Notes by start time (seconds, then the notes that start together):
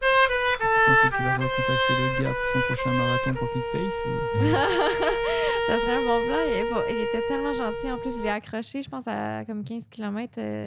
0.01 C5
0.29 B4
0.59 A4
1.11 G4
1.40 C5
2.24 B4
2.77 C5
3.34 A#4